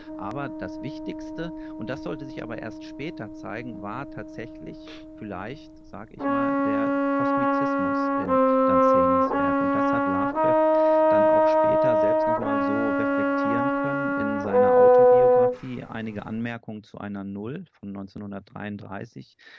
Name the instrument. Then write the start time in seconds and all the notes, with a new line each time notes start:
trombone
0.00 D#4
6.19 C#4
8.26 C4
9.32 C#4
10.34 D#4
12.41 C#4
14.49 B3